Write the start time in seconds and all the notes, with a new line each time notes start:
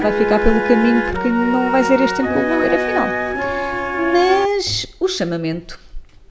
0.00 G#3 F4 B4 G#5
1.10 F#3 F#4 A#4 A#5
2.22 B3 D#5 G#5
3.33 C#4 F4 C#5